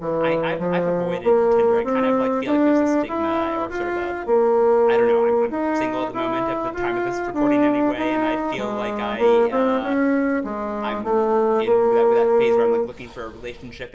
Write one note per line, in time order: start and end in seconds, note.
0.00 0.58 E3
0.58 1.20 F3
1.23 1.83 A#3
1.83 2.44 C4
2.45 3.06 D4
3.08 3.69 E4
3.69 4.26 F4
4.26 5.48 A#3
5.50 6.11 D#4
6.13 6.73 E4
6.73 7.33 F4
7.33 7.94 D4
7.97 8.57 D#4
8.57 9.18 G#3
9.18 9.48 A#3
9.51 9.81 C4
9.82 10.43 C#4
10.44 11.03 G#3
11.03 11.64 A3
11.65 12.87 A#3